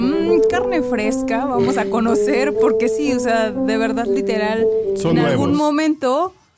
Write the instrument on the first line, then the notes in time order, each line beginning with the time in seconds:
tuba
0.00 G3
0.26 A3
0.52 B3
1.02 C4
1.53 G3
2.06 G#3
2.54 A3
3.05 B3
3.54 C4
4.04 G3
4.58 A3
4.83 G3
5.10 F3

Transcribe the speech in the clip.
"Mm, carne fresca, vamos a conocer, porque sí, o sea, de verdad literal, Son en algún momento